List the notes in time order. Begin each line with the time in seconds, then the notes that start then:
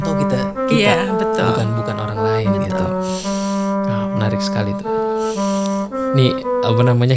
0.00 G3
0.54 C4
0.83 B3
1.06 A3
1.62 G#3
2.14 A3
2.44 G3
2.68 F#3
3.22 G3
4.82 A3
5.34 G3
5.90 C4
6.42 B3